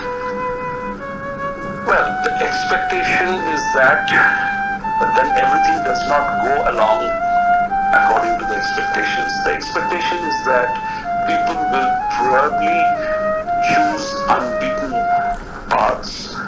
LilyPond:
\new Staff \with { instrumentName = "flute" } { \time 4/4 \tempo 4 = 125 b'2 cis''2 | fis''2. a''4 | g''2 a''4 g''4 | f''2 e''4 f''4 |
g''4 f''8 g''2~ g''8 | a''2. f''4 | fis''4 gis''4 f''4 dis''4 | f''4 cis''4 dis''4 f''4 | }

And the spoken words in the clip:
Well, the expectation is that, but then everything does not go along according to the expectations. The expectation is that people will probably choose unbeaten paths